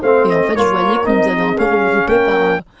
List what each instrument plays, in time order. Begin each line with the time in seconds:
0.00 tuba A3, trombone C4, horn C5, trumpet F5
0.29 trumpet D#5
0.54 tuba A#3, trombone F4, horn A#4, trumpet C#5
1.04 tuba C4, trombone D#4, trumpet D#5
1.35 horn G#4
1.56 tuba C#4, trombone C#4, trumpet F5
2.07 tuba A#3, horn A#4, trumpet G5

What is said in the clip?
en fait, je voyais qu'on nous avait un peu regroupés par, euh,